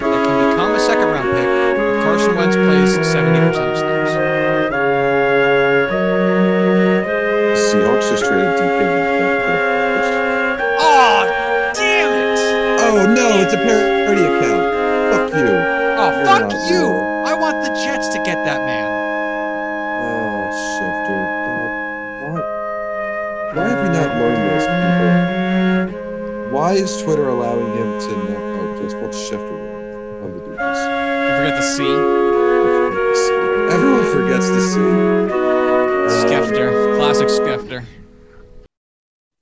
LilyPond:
<<
  \new Staff \with { instrumentName = "trumpet" } { \time 4/4 \tempo 4 = 51 cis''2. dis''4 | f''4 dis''2 f''4~ | f''4 g''4 gis''4 f''4~ | f''4 g''4 gis''2~ |
gis''2. dis''4 | f''2 dis''2~ | dis''2 f''4 cis''4~ | cis''2 dis''2 | }
  \new Staff \with { instrumentName = "clarinet" } { \time 4/4 gis'4 fis'8 gis'8 ais'4. c''8 | cis''2 c''4 cis''4~ | cis''2 dis''4 cis''4 | gis'4 ais'4 c''2~ |
c''1 | cis''2 c''2~ | c''2 cis''4 gis'4 | ais'4. gis'8 fis'4 gis'4 | }
  \new Staff \with { instrumentName = "horn" } { \time 4/4 e'8 dis'8 cis'4 fis'2 | gis'4 ais'4 gis'2~ | gis'4 ais'4 gis'4. g'8 | f'8 dis'8 cis'4 dis'2~ |
dis'2. gis'4~ | gis'1~ | gis'2. f'4 | fis'4. e'8 dis'8 cis'8 b4 | }
  \new Staff \with { instrumentName = "cello" } { \time 4/4 cis'8 b8 ais8 gis8 fis8 e8 dis4 | cis4 fis4 gis4 cis'4 | c'4 ais4 c'4 cis'4~ | cis'8 c'8 ais4 gis2~ |
gis1 | cis8 dis8 f8 fis8 gis2~ | gis2 cis'4. b8 | ais8 gis8 fis4 b8 ais8 gis4 | }
>>